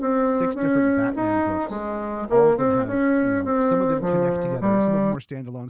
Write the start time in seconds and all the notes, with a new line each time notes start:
0.00 C4
0.54 C#4
1.15 D#4
1.69 G#3
2.29 A#3
2.57 C4
2.86 C#4
3.44 C4
4.00 F3
4.60 G3